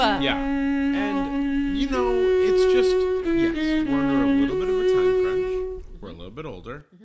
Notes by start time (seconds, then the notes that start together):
0.00 C#4
1.94 F#4
3.25 E4
3.54 D#4
3.85 C#4
4.49 F#4